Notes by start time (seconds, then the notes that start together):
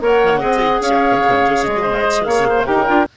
0.00 A#3 A#4 C#5 F#5
0.39 C4 G#4 D#5
0.80 C#4 C#5 F5
1.23 C#3
1.63 G#3 D#5
1.81 C5
2.24 A#3 C#5 F5
2.49 C5
2.65 D#4 G4 A#4 G5
2.86 D4 F4